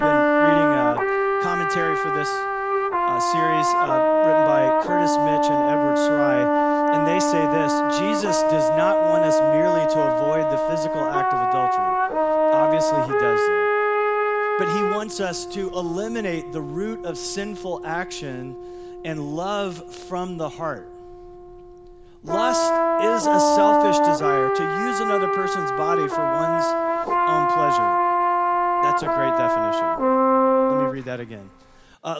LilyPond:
\new Staff \with { instrumentName = "trombone" } { \time 4/4 \tempo 4 = 62 d'4 g'2 f'4 | dis'4 d'2.~ | d'8 dis'2. fis'8~ | fis'8 dis'4 gis'2 f'8~ |
f'1~ | f'2. e'4 | d'4 g'2 e'4 | f'2 e'4 c'4 | }